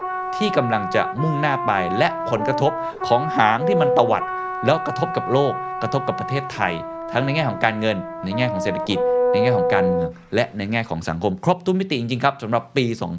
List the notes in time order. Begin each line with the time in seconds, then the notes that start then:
0.00 F#4
1.17 F4
1.76 F#4
2.05 E4
2.37 D4
2.63 E4
2.99 F#4
3.56 B3
4.18 F#4
6.53 E4
8.29 D#4
8.92 B3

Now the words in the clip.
ที่กำลังจะมุ่งหน้าไปและผลกระทบของหางที่มันตวัดแล้วกระทบกับโลก กระทบกับประเทศไทยทั้งในแง่ของการเงินในแง่ของเศรษฐกิจในแง่ของการเมือง และในแง่ของสังคม ครบทุกมิติจริงๆครับสำหรับปี